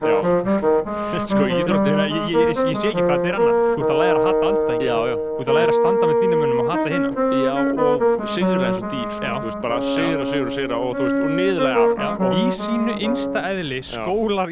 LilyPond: \new Staff \with { instrumentName = "bassoon" } { \time 4/4 \tempo 4 = 143 dis8 f8 g8 dis8 gis4 g8 f8 | g4 gis8 ais8 c'8 gis8 f4 | ais4 dis2.~ | dis4 ais2. |
dis'8 cis'8 c'4 cis'8 b8 ais8 gis8 | fis4 gis2 cis4~ | cis2 cis'4. c'8 | ais8 gis8 fis4 gis4 cis4 | }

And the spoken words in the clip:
já, sko íþróttir Ég, ég, ég, ég sé ekki hvað þetta er annað. Þú ert að læra að hata andstæðingin. já, já, Þú ert að læra að standa með þínum munum og hata hina. já og sigra eins og dýr sko, Já. veist, bara sigra, sigra, sigra og og niðurlega aðra og, Í sínu innsta eðli skólar